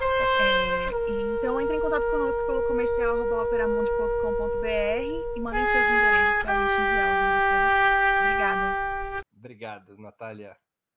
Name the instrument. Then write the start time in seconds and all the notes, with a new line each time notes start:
oboe
0.00 C5
0.91 A#4
5.51 G#4
6.46 G4